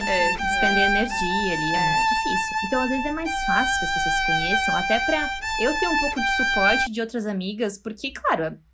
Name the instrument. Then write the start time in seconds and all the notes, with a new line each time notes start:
violin
0.00 A5
0.38 G5
1.09 A5
3.24 G5
5.41 A5
6.16 G5